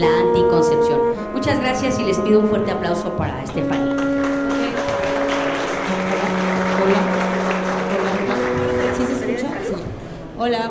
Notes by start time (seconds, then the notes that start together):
0.00 A#3
1.14 G#3
3.52 C#4
4.70 C#3
5.86 F#3
8.22 B2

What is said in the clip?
la anticoncepción. Muchas gracias y les pido un fuerte aplauso para Stephanie. Hola. Hola, hola. ¿Sí se escucha? Sí. Hola,